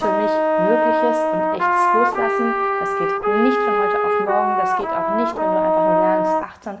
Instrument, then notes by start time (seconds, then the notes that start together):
trombone
0.00 D#4
1.59 F4
2.14 G4
3.22 G#4
4.27 F#4
4.82 E4
5.36 D#4